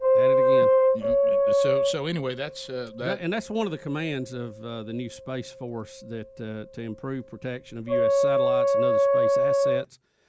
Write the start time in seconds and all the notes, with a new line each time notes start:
0.00 C5
1.00 C#5
1.98 C5
7.87 C#5